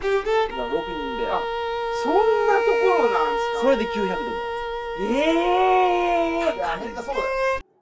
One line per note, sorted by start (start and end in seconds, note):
0.02 0.25 G4
0.25 0.49 A4
0.50 7.12 A#4
7.12 7.61 C5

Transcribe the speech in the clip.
だから6人部屋。あそんなところなんですか？それで900ドルなんですよ。ええいや、アメリカそうだよ。